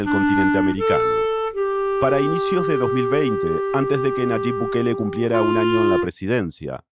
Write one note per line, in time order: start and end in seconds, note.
0.03 0.77 D4
0.77 1.53 A4
1.53 5.31 G4
5.31 6.07 F4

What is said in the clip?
el continente americano. Para inicios de 2020, antes de que Nayib Bukele cumpliera un año en la presidencia,